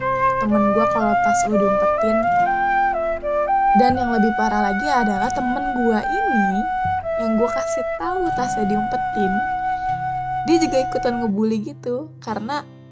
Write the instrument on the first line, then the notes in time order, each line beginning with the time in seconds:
flute
0.00 C5
0.50 D5
0.99 F5
1.51 D5
1.97 E5
2.22 F5
2.45 G5
2.93 E5
3.22 D5
3.46 G5
3.93 F#5
6.02 G5
6.51 F#5
7.02 E5
7.99 F#5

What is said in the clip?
temen gue kalau tas lo diumpetin. Dan yang lebih parah lagi adalah temen gue ini yang gue kasih tahu tasnya diumpetin dia juga ikutan ngebully gitu karena